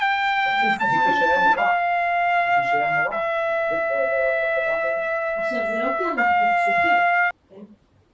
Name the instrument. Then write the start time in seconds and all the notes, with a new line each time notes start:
trumpet
0.00 G5
0.79 A5
1.57 F5
3.11 E5
6.17 F5